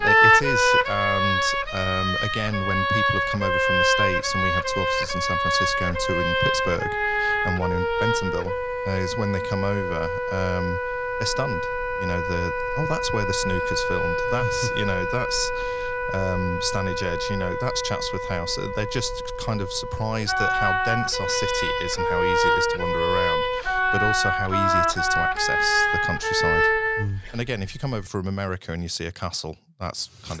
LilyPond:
\new Staff \with { instrumentName = "oboe" } { \time 4/4 \tempo 4 = 71 a'8 b'8 cis''4 dis''4 cis''4 | c''4 cis''8 c''8 cis''4 c''4 | gis'4 ais'4 b'2~ | b'1~ |
b'1~ | b'1 | fis'4 b'4 ais'4 b'4 | fis'4 e'8 fis'8 gis'4 a'4 | }